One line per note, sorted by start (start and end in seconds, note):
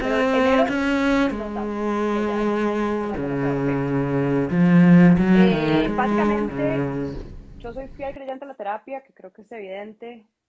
0.00 0.67 C4
0.68 1.30 C#4
1.30 3.14 G#3
3.16 4.49 C#3
4.50 5.17 F3
5.18 5.51 F#3
5.51 5.84 D#3
5.86 6.48 G#3
6.48 7.15 C#3